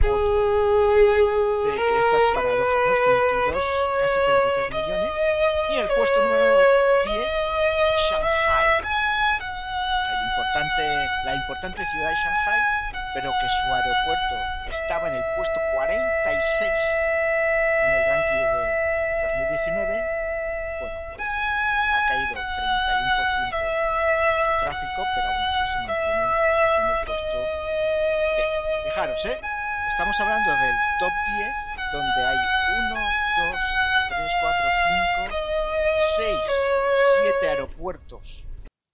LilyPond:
\new Staff \with { instrumentName = "violin" } { \time 4/4 \tempo 4 = 51 gis'4. ais'8 b'4 cis''4 | dis''4 cis''4 dis''4 e''8 gis''8 | fis''2 gis''4 fis''4~ | fis''8 e''2.~ e''8~ |
e''2 gis''4 fis''4 | e''4 fis''4 e''4 dis''4~ | dis''4 gis''2 fis''4 | gis''8 fis''8 f''4 dis''4 cis''4 | }